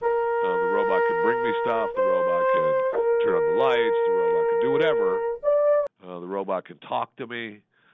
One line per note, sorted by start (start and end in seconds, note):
0.01 1.95 A#4
1.95 2.93 C5
2.94 5.40 A#4
5.42 5.87 D5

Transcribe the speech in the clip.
Uh, the robot can bring me stuff. The robot can turn on the lights. The robot can do whatever. Uh, the robot can talk to me.